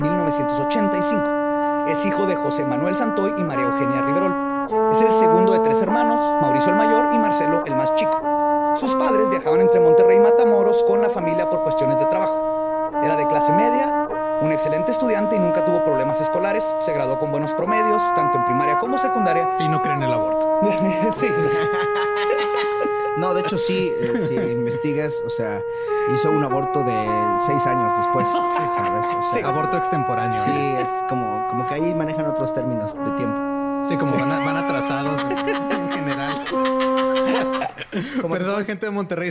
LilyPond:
\new Staff \with { instrumentName = "trombone" } { \time 4/4 \tempo 4 = 51 d'2. cis'4 | a4 d'4. dis'8 d'8 c'8 | ais4. dis'4. d'4 | dis'2. f'4 |
fis'4 dis'4 gis'2 | ais'2 gis'8 fis'8 f'4~ | f'4 fis'2 dis'4 | cis'2. c'4 | }